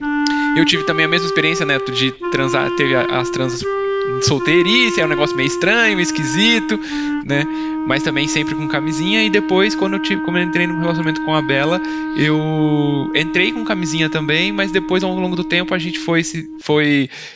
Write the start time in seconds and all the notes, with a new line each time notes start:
0.00 D4
0.71 G4
2.20 F4
3.60 G4
4.36 F4
5.78 D#4
6.87 D4
7.25 D#4